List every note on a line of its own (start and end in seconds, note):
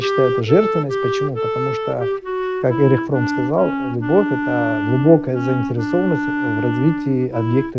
0.00 0.44 G4
0.45 0.87 A4
0.87 1.31 G4
1.32 1.97 A4
1.97 2.19 G4
2.22 2.66 F#4
2.66 3.09 E4
3.09 3.52 D4
3.52 3.96 C#4
3.98 5.30 D4
5.30 5.74 C#4
5.74 7.28 D4
7.29 7.73 E4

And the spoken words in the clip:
считаю, это жертвенность. Почему? Потому что, как Эрих Фром сказал, любовь– это глубокая заинтересованность в развитии объекта